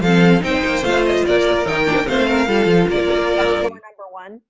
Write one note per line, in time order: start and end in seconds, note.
0.00 0.41 F3
0.00 0.40 C4
0.00 0.43 A4
0.00 0.42 F5
0.40 0.63 C4
0.40 0.81 D#4
0.40 1.26 C5
0.40 0.84 G5
0.64 0.82 A#3
0.82 1.23 A3
0.82 1.66 F4
0.82 1.05 F5
1.05 1.25 D#5
1.25 1.65 A#3
1.25 2.08 A#4
1.25 1.66 D5
1.65 2.06 D#3
1.65 1.85 D#4
1.65 2.07 G5
1.85 2.05 D4
2.07 2.47 A3
2.07 2.46 C4
2.07 2.28 C5
2.07 2.88 F5
2.28 2.47 A#4
2.46 2.65 G3
2.46 3.69 F4
2.46 2.88 A4
2.65 2.86 F3
2.88 3.69 A#3
2.88 3.69 A#4
2.88 3.69 D5